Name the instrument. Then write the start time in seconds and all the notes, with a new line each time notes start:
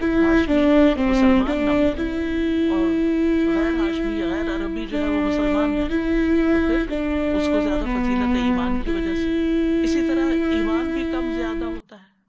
viola
0.00 E4
0.47 D4
0.96 C4
1.46 D4
1.97 E4
4.91 D4
5.89 E4
6.89 D4
7.84 B3
8.86 E4